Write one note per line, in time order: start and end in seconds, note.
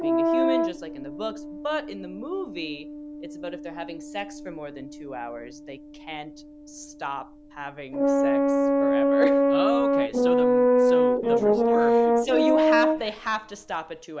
0.00 0.72 E4
0.72 7.93 D4
7.93 10.09 C#4
10.13 11.21 B3
11.22 11.39 A#3
11.39 11.55 G#3
11.55 12.27 A#3
12.28 13.01 D#4